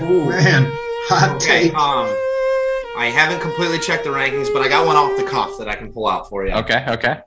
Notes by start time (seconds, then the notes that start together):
0.00 A#4
1.89 C5
2.83 A#4
4.29 G#4
4.71 G4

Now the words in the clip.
Ooh. Man, hot Okay. take. Um, I haven't completely checked the rankings, but I got one off the cuff that I can pull out for you. Okay, okay.